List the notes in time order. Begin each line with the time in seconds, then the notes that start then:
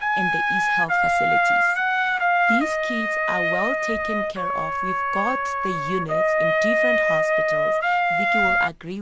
0.00 G#5
0.89 F5
1.75 F#5
2.19 F5
2.60 D#5
4.36 C#5
6.08 D#5
7.81 F5